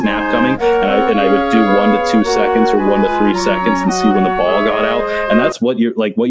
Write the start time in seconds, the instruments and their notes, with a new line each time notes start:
0.00 clarinet D#4, oboe C5, flute G#5
0.06 bassoon G#3
0.58 bassoon A#3, clarinet A#4, oboe C#5, flute F#5
0.86 bassoon C4
1.12 bassoon C#4, clarinet G#4, flute F5
1.65 bassoon B3
2.22 bassoon A#3, clarinet F#4, flute F#5
2.77 bassoon G#3, oboe B4, flute G#5
3.06 clarinet F4
3.32 bassoon F#3, oboe C#5, flute A#5
3.60 clarinet C#4
3.86 clarinet F#4, oboe D#5, flute F#5
4.13 oboe C#5
4.42 bassoon G#3, clarinet G#4, flute E5
4.71 flute D#5
4.98 oboe C5
5.27 clarinet F#4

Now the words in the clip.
snap coming, and I and I would do one to two seconds or one to three seconds and see when the ball got out, and that's what you're like what